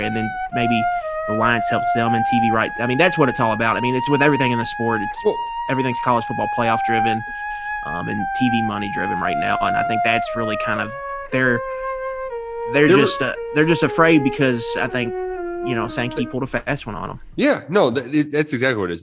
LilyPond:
\new Staff \with { instrumentName = "flute" } { \time 4/4 \tempo 4 = 117 fis''4 f''4 dis''4 f''4 | g''4 gis''2 ais''4~ | ais''4 gis''4 ais''2 | gis''4 g''4 gis''2 |
g''4 gis''4 f''2 | dis''4 cis''4 c''2 | ais'4 cis''4 ais'4 gis'4 | ais'4 fis'4 f'4 dis'4 | }